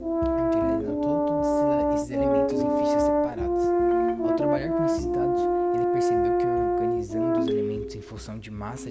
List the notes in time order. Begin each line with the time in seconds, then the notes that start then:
0.00 E4
0.86 D4
2.09 C#4
2.49 D4
3.35 F4
4.18 E4
4.38 D4
4.60 E4
5.00 F4
7.09 E4